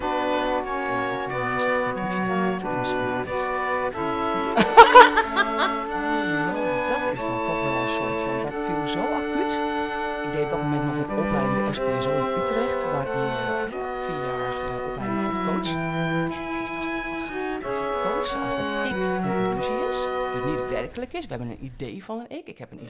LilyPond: <<
  \new Staff \with { instrumentName = "oboe" } { \time 4/4 \tempo 4 = 92 b'4 cis''4 d''4 cis''4 | b'4 d''4 e''4 fis''4 | e''4 fis''4 gis''4 a''4~ | a''4 fis''2.~ |
fis''4 d''4 e''2 | fis''4 dis''2 e''4 | g''4 gis''2 e''4 | fis''4. e''8 dis''2 | }
  \new Staff \with { instrumentName = "saxophone" } { \time 4/4 fis'1~ | fis'4 b'4 a'2~ | a'2 b'4 cis''4~ | cis''4 a'2.~ |
a'4 b'4 c''2~ | c''4 b'2.~ | b'2. cis''4~ | cis''4 b'8 ais'8 b'2 | }
  \new Staff \with { instrumentName = "saxophone" } { \time 4/4 d'4 cis'4 b4. ais8 | d'4 fis'4 e'4 d'4 | a4 d'2 e'4~ | e'4 d'2.~ |
d'2 g'2 | a'4 fis'2 e'4~ | e'2~ e'8 fis'8 gis'4 | cis'4 fis'2. | }
  \new Staff \with { instrumentName = "cello" } { \time 4/4 b4 ais4 b4 fis4 | b,4 b4 cis'4 d'4 | cis'4 d'4 b4 a4~ | a4 d'2. |
d4 g4 c'4 b4 | a4 b2 g8 fis8 | e4 e'4. dis'8 cis'8 b8 | ais8 gis8 fis4 b2 | }
>>